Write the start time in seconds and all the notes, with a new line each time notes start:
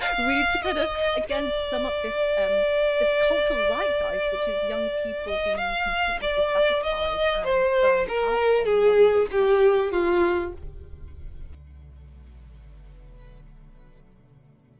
0.00 F5
0.62 D#5
1.29 D5
5.27 D#5
5.57 F5
6.21 D5
6.83 D#5
7.44 C5
8.08 A#4
8.65 G#4
9.31 G4
9.91 F4